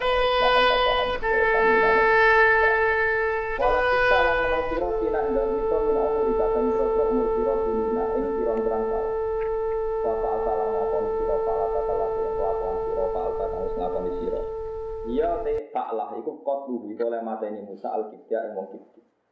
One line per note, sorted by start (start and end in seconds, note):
0.00 1.18 B4
1.22 3.60 A4
3.60 4.79 B4
4.79 15.58 A4